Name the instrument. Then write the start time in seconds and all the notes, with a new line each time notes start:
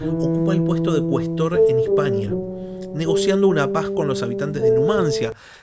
tuba
0.00 E3
1.53 A3
1.85 G3
2.29 F#3
3.04 G3
4.58 A3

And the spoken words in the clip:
ocupa el puesto de cuestor en Hispania, negociando una paz con los habitantes de Numancia,